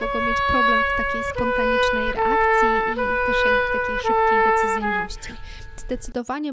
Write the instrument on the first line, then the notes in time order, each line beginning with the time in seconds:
oboe
0.00 C#5
1.35 B4
2.16 A4
2.96 B4
4.03 A4
4.81 G#4